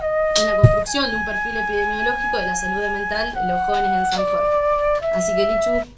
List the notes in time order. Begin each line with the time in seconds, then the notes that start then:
0.00 D#5
0.86 G#5
3.34 F#5
4.16 D5
5.00 E5